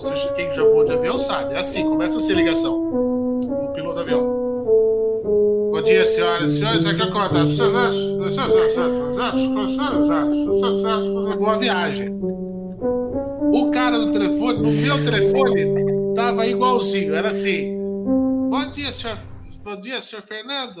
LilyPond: \new Staff \with { instrumentName = "tuba" } { \time 4/4 \tempo 4 = 103 cis'4 a8 b8 cis'4 dis'4 | e'4 b4 cis'4 b4 | a4 gis4 a4 d8 e8 | fis8 d8 g4. a8 b4 |
c'4 d'4 g2~ | g4 fis4 b8 cis'8 d'4~ | d'4 d4 g2~ | g2. c'4 | }